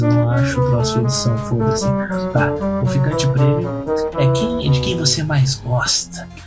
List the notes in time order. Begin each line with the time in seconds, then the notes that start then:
0.00 D4
0.29 C#4
0.53 B3
0.76 A3
1.01 G#3
1.58 A3
1.79 G3
2.09 F#3
2.33 D3
2.59 G3
2.84 F#3
3.08 E3
3.36 D3
3.62 C#3
3.85 D#3
4.12 E3
4.63 B2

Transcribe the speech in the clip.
eu não acho o troço de edição, foda-se. Tá. O ficante prêmio é quem de quem você mais gosta,